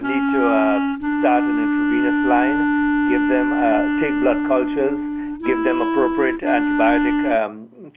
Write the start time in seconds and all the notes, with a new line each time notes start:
0.00 C#4
0.99 D4
5.40 E4
6.42 D4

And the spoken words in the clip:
need to uh, start an intravenous line, give them, uh, take blood cultures, give them appropriate antibiotic um,